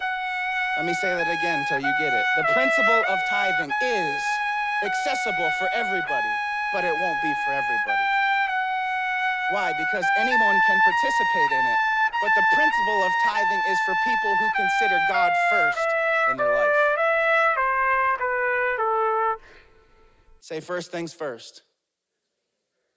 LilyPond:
\new Staff \with { instrumentName = "trumpet" } { \time 4/4 \tempo 4 = 99 fis''2 gis''4 fis''4 | e''4 fis''4 gis''2 | fis''2 gis''2~ | gis''4 g''4 fis''2~ |
fis''8 g''8 a''4 ais''4 a''4 | ais''16 a''8. ais''4 a''2 | g''4 f''4 e''4 d''4 | e''4 c''4 b'4 a'4 | }